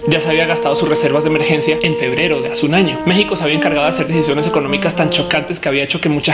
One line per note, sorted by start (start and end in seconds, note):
0.00 2.69 A#3
2.69 3.50 D#4
3.50 3.79 D4
3.80 4.08 C4
4.10 4.34 A#3
4.34 4.62 A3
4.66 4.92 G3
4.92 5.48 F3